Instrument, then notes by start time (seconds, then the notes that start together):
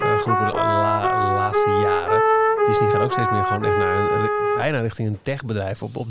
trombone
0.00 G#4
0.27 F#4
0.55 E4
1.02 F#4
1.52 G#4
2.06 A4
2.57 G#4
3.09 F#4
3.61 G#4